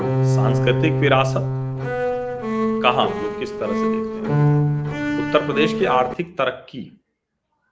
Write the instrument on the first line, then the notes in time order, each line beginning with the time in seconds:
double bass
0.00 C3
1.83 B3
2.42 A3
3.05 G#3
3.64 A3
4.28 D3
4.91 D4
5.52 A3
5.81 B3